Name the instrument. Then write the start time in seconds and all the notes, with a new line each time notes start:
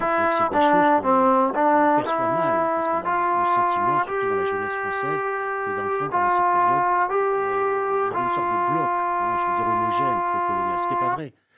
trombone
0.00 E4
0.53 D4
1.02 C4
1.54 D4
2.05 E4
3.04 F4
4.06 G4
6.11 F4
7.09 G4
8.13 F4